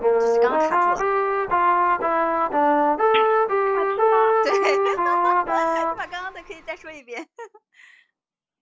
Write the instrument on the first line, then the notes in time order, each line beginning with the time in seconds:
trombone
0.00 A#3
0.50 D#4
0.71 F4
0.98 G4
1.50 F4
2.01 E4
2.52 D4
2.98 A4
3.48 G4
3.98 A4
4.47 G4
4.97 F4
5.47 E4